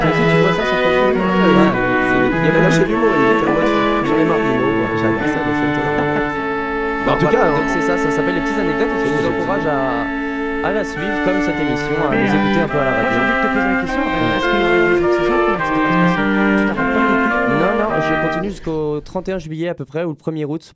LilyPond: <<
  \new Staff \with { instrumentName = "trumpet" } { \time 4/4 \tempo 4 = 104 e''4 dis''4 cis''4 b'4~ | b'4 cis''4 d''4 cis''4~ | cis''4 fis''2 e''4~ | e''1~ |
e''2. fis''4~ | fis''4 g''4 e''4. f''8 | g''4 f''4 d''4 c''4 | ais'4 c''4 d''4 dis''4 | }
  \new Staff \with { instrumentName = "oboe" } { \time 4/4 b'2 ais'4 fis'4 | gis'4 a'4 b'4 a'4~ | a'1~ | a'1~ |
a'1~ | a'4 b'4 g'2 | c''2 ais'8 a'8 g'4~ | g'4 f'2 g'4 | }
  \new Staff \with { instrumentName = "viola" } { \time 4/4 gis'4 fis'4. e'8 dis'4 | e'1~ | e'4 d'2 cis'4~ | cis'1~ |
cis'2. d'4~ | d'2 c'2 | dis'4 f'2 dis'4 | d'4 c'4 ais2 | }
  \new Staff \with { instrumentName = "cello" } { \time 4/4 e4 b4 fis4 b,4 | e4 a4 gis4 a4 | a,4 d2 a4~ | a1~ |
a2. d'4 | d4 g4 c'2~ | c'8 ais8 a4 ais4 dis8 f8 | g4 a4 ais4 dis4 | }
>>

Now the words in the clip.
Toi aussi, tu vois ça sur Facebook? Oui. Ouais, Ouais. c'est- nul. Il y a Il a lâché de- l'humour. Il était en mode. J'en ai marre de l'humour. J'adore ça, les photos dans les ça. Bon, en tout voilà. cas, donc on- c'est ça, ça s'appelle les petites anecdotes et puis je les vous encourage à, à la suivre comme cette émission, à Mais, nous euh, écouter un peu à la Moi, j'ai radio. envie de te poser la question. euh, Oui. Est-ce qu'il y aurait une deuxième saison? Comment que ça va se passer? Tu t'arrêtes pas l'été ou... Non, non, je continue jusqu'au 31 juillet à peu près, ou le 1er août.